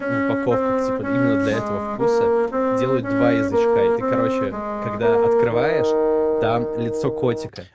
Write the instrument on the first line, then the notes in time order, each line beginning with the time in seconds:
bassoon
0.00 C#4
0.50 C4
1.02 C#4
1.51 G#3
1.98 A#3
2.51 C4
3.02 C#4
3.51 A#3
3.99 C4
4.51 G#3
5.00 A#3
5.49 D#3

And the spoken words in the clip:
в упаковках, типа, именно для этого вкуса делают два язычка. И ты, короче, когда открываешь, там лицо котика.